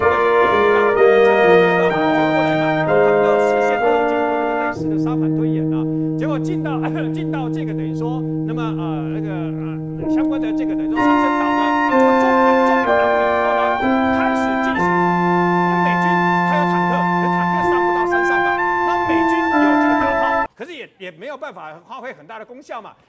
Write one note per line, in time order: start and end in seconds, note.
0.00 0.46 A#3
0.00 0.94 F4
0.00 2.87 A#4
0.00 0.95 D5
0.51 0.95 G#3
0.95 1.43 G3
0.95 1.91 A#3
0.95 1.89 D#5
1.43 1.90 F3
1.89 2.85 D#3
1.89 3.81 D#4
1.89 2.85 G5
2.87 3.79 G#3
2.87 3.81 C5
2.87 4.76 F5
3.79 4.75 A#3
3.79 4.76 D4
3.79 11.90 A#4
4.76 10.00 D#3
4.76 10.95 D#4
4.76 10.95 G5
10.01 10.96 D#4
10.95 11.91 D4
10.95 13.81 F4
10.95 11.90 A#5
11.90 12.84 C4
11.90 12.85 C5
11.90 12.85 A5
12.84 13.79 A#3
12.84 13.81 D5
12.84 14.74 G5
13.81 14.76 C4
13.81 14.77 E4
13.81 19.51 C5
14.74 17.62 F3
14.74 19.51 F4
14.74 18.07 A5
17.62 19.05 F4
18.10 18.58 G5
18.58 20.46 A5
19.06 19.51 E4
19.51 19.98 D4
19.51 20.46 E4
19.51 19.99 F5
20.00 20.46 C#4
20.00 20.46 E5